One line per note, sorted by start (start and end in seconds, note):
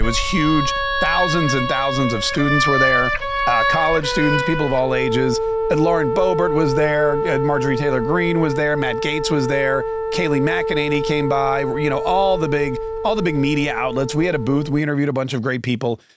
0.02 2.37 C#5
2.37 3.17 D5
3.20 4.00 C#5
4.03 4.81 B4
4.81 14.79 A4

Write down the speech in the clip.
It was huge. Thousands and thousands of students were there, uh, college students, people of all ages. And Lauren Boebert was there. Marjorie Taylor Greene was there. Matt Gaetz was there. Kayleigh McEnany came by. You know, all the big, all the big media outlets. We had a booth. We interviewed a bunch of great people.